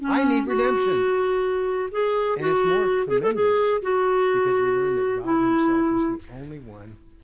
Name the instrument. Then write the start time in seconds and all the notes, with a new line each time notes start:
clarinet
0.00 C#4
0.46 F#4
1.91 G#4
2.39 F#4
3.07 G#4
3.21 A4
3.34 G#4
3.82 F#4
5.23 E4